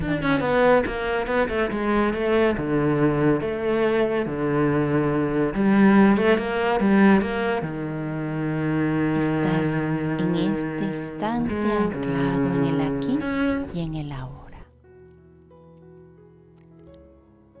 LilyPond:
\new Staff \with { instrumentName = "cello" } { \time 4/4 \tempo 4 = 141 d'8 cis'8 b4 ais4 b8 a8 | gis4 a4 d2 | a2 d2~ | d4 g4. a8 ais4 |
g4 ais4 dis2~ | dis1~ | dis2. gis4 | cis2. cis'4 | }